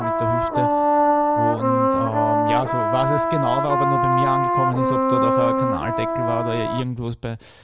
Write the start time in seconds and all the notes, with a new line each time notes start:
0.00 E4
0.52 D4
1.58 C4
2.11 D4
2.65 E4
3.68 F4
4.75 C4
5.80 E4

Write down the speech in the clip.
mit der Hüfte. Und ähm, ja, so was es genau war, ob er nur bei mir angekommen ist, ob dort auch ein Kanaldeckel war oder irgendwo bei,